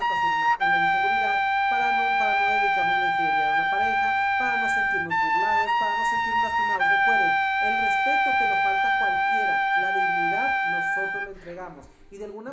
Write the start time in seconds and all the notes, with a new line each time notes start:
0.00 A#5
0.59 G5
5.09 A5
5.66 A#5
6.78 G5